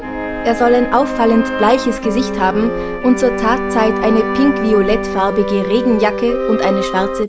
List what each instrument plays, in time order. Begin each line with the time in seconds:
0.00 bassoon G#2, viola C4, horn D#4, oboe G#4
0.97 bassoon G#3, oboe C5
2.01 bassoon G3, horn G#4, oboe D5
2.50 bassoon F3
3.00 bassoon G3, viola B3, horn G4
5.25 viola G4, horn B4
6.25 bassoon C4, horn C5, oboe D#5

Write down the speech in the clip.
Er soll ein auffallend bleiches Gesicht haben und zur Tatzeit eine pink-violettfarbige Regenjacke und eine schwarze